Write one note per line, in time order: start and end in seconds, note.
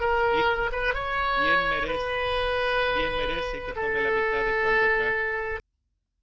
0.00 0.70 A#4
0.72 0.94 B4
0.94 1.87 C#5
1.87 3.75 B4
3.75 5.60 A4